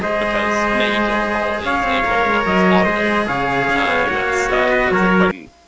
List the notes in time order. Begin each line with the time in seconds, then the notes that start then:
0.00 G#3 G#4 C5 D#5
1.64 C#4 C#5 F5
1.83 C4
2.04 A#3 A#4
2.25 G#3
2.45 F#3 D#5
2.84 G#3 G#4 C5
3.27 C#3 C#5 F5
3.68 C#4
3.86 B3
4.06 A#3 F#4 F#5
4.28 F5
4.49 B3 D#5
4.70 B4
4.90 F#3 A#4 C#5